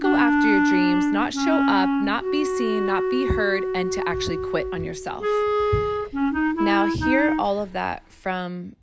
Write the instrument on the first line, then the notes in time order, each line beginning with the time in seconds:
clarinet
0.00 D4
1.32 C#4
2.16 F#4
5.20 G#4
6.12 C#4
6.31 D#4
6.54 E4
6.97 D#4